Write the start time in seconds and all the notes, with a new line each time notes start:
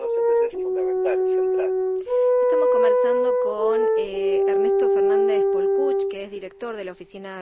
0.00 A#4
0.53 F#4
2.06 B4
3.57 A4
4.12 G4